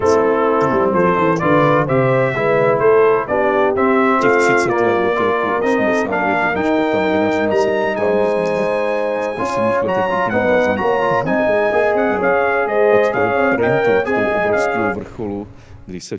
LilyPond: <<
  \new Staff \with { instrumentName = "trumpet" } { \time 4/4 \tempo 4 = 128 a'2 c''4 d''4 | e''2 c''4 d''4 | e''4 f''4 d''2 | dis''4 f''4 g''2 |
ais''4 gis''2.~ | gis''4 ais''4 fis''4 ais''4 | gis''4. fis''8 f''4 dis''4 | f''4 g''4 gis''4 f''4 | }
  \new Staff \with { instrumentName = "horn" } { \time 4/4 e'2 a'4 b'4 | c''4 b'4 a'4 g'4~ | g'4 f'2 ais'4~ | ais'8 a'8 ais'2.~ |
ais'4 c''2. | cis''2 b'4 cis''4 | dis''2 cis''4 c''4 | cis''4 dis''8 cis''8 dis''4. cis''8 | }
  \new Staff \with { instrumentName = "trombone" } { \time 4/4 c'2. f'4 | g'4 e'2 d'4 | c'2 ais4 f'4 | dis'4 d'4 dis'2~ |
dis'1 | f'4 fis'8 f'8 dis'4 fis'8 f'8 | dis'4 gis'2.~ | gis'4 ais'4 gis'2 | }
  \new Staff \with { instrumentName = "tuba" } { \time 4/4 a4. g8 f8 e8 d4 | c4 gis4 a4 b4 | c'4 a4 ais2 | c'4 ais4 dis'2 |
g4 gis2. | cis'4 fis4 b4 ais4 | c'8 gis8 ais8 c'8 cis'4 gis4 | cis'8 c'8 cis'8 ais8 c'8 gis8 cis'4 | }
>>